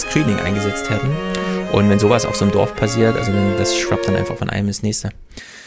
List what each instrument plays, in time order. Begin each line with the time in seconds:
0.00 cello C4, viola G#4, violin D#5 G#5
0.27 violin F#5
0.52 cello C#4, violin F5
0.86 violin C#5
1.10 cello F#3, viola A#4, violin D#5
1.64 cello G#3, viola G#4, violin C5
2.75 cello C#4, violin C#5 F5
3.27 cello A3, viola F4, violin C5
3.84 cello A#3, violin A#4 C#5